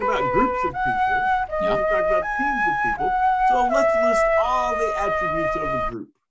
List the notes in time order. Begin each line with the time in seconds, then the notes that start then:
0.00 B4
0.72 F#5
1.48 D#5
2.22 G#5
2.97 F#5
3.69 E5
4.42 D#5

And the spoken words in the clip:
about groups of people. Yeah. We talk about teams of people. So let's list all the attributes of a group.